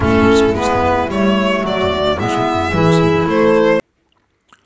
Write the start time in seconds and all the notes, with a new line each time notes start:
0.00 A3 C#4 E4 A4
0.52 G#3 B3 B4
1.07 G3 A3 C#5
1.63 F#3 F#4 D5
2.18 G#3 B3 E4 E5
2.72 E3 E4 G#4
3.26 A3 A4 C5